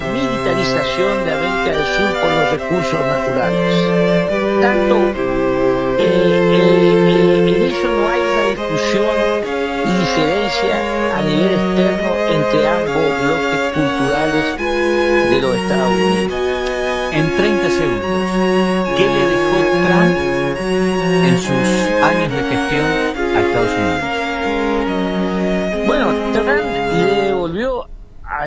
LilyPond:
<<
  \new Staff \with { instrumentName = "violin" } { \time 4/4 \tempo 4 = 70 e''4. f''8 g''8 f''8 e''4 | d''2 c''2~ | c''4 cis''4 dis''4 f''4~ | f''4 dis''2 f''4 |
fis''4 gis''4 ais''4 gis''4~ | gis''4 ais''4 gis''2 | ais''4 gis''4 fis''4 f''4~ | f''4 dis''2 f''4 | }
  \new Staff \with { instrumentName = "violin" } { \time 4/4 c''2 d''4 c''4~ | c''4 b'4 g'4 a'4~ | a'4 ais'4 c''4 cis''4~ | cis''2 c''4 cis''4~ |
cis''4 b'4 ais'4 dis''4 | cis''1~ | cis''4 c''4 ais'4 gis'4 | ais'2 gis'2 | }
  \new Staff \with { instrumentName = "viola" } { \time 4/4 g'1 | a'4 g'8 f'8 e'4 f'4~ | f'2 gis'2 | ais'2 gis'2 |
cis'8 dis'8 f'4 fis'2 | f'4 fis'4 f'2 | fis'4 dis'4 cis'8 dis'8 f'8 dis'8 | cis'2 c'4 gis4 | }
  \new Staff \with { instrumentName = "cello" } { \time 4/4 c4 c'4 b4 c'4 | f4 g4 c4 f4~ | f4 ais4 gis4 cis'8 c'8 | ais8 gis8 fis4 gis4 cis'4 |
ais4 gis4 fis4 b4 | cis'4 fis4 cis8 dis8 f8 cis8 | fis8 f8 fis8 gis8 ais8 c'8 cis'8 c'8 | ais8 gis8 fis4 gis4 cis4 | }
>>